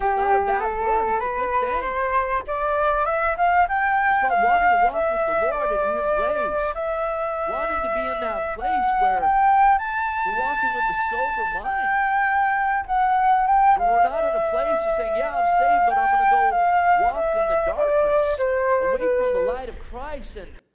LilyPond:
\new Staff \with { instrumentName = "flute" } { \time 4/4 \tempo 4 = 98 g'4 a'4 b'4 c''4 | d''4 e''8 f''8 g''4 f''4 | e''4 d''2 e''4~ | e''2 fis''4 g''4 |
a''2. g''4~ | g''4 fis''4 g''8 f''8 e''4~ | e''4 f''4 g''4 f''4 | e''4 d''4 c''4 b'4 | }